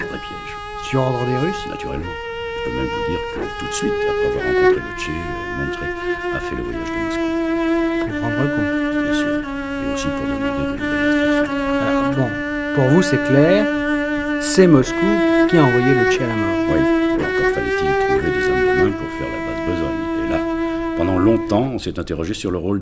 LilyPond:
\new Staff \with { instrumentName = "cello" } { \time 4/4 \tempo 4 = 89 gis'2. ais'4~ | ais'4 gis'4. fis'8 f'4~ | f'2 e'2 | d'2 cis'2 |
d'4 cis'4 d'2~ | d'2 e'4 fis'4 | e'4. fis'8 g'4 fis'4 | e'1 | }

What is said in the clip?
vrai piège. Sur ordre des Russes? Naturellement. Je peux même vous dire que tout de suite, après avoir rencontré le Tché, euh, Montre a fait le voyage de Moscou. Pour rendre compte. Bien sûr. Et aussi pour demander de nouvelles instructions. Alors bon, pour vous c'est clair, c'est Moscou qui a envoyé le Tché à la mort. Oui, mais encore fallait-il trouver des hommes de main pour faire la basse besogne. Et là, pendant longtemps, on s'est interrogé sur le rôle